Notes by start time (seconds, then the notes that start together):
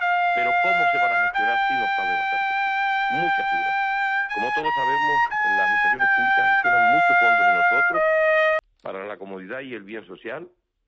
0.00 F5
1.33 G5
4.29 G#5
4.63 A#5
5.30 G#5
5.98 G5
6.63 F5
7.93 D#5